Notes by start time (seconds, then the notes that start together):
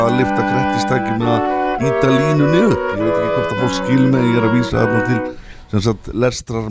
0.00 G3 D4 B4 G5
0.92 E4
1.19 D4 F#4 A4 F#5
1.48 B4
1.78 A#3 G4 C#5 E5
2.07 F#4
2.36 B3 B4 D5
2.66 A#4 C#5
2.93 E3 G#4 B4 D5
3.54 F#3 C#4 C#5
3.83 D#4 B4
4.12 E4 A#4 C#5
4.72 B2 D#4 F#4 B4